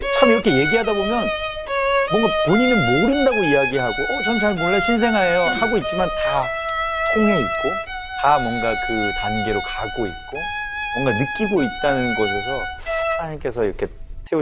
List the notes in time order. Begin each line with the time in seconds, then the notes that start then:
0.02 C#5
0.45 F#5
0.83 D#5
1.67 C#5
2.07 D#5
2.48 F5
3.11 F#5
3.30 G#5
3.73 F#5
4.56 F5
4.97 F#5
5.81 D#5
6.42 E5
7.85 F#5
10.34 G#5
11.56 F#5
12.85 E5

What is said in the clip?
참 이렇게 얘기하다 보면 뭔가 본인은 모른다고 이야기하고 어, 전잘 몰라 신생아예요 하고 있지만 다 통해 있고 다 뭔가 그 단계로 가고 있고 뭔가 느끼고 있다는 것에서 하나님께서 이렇게 태호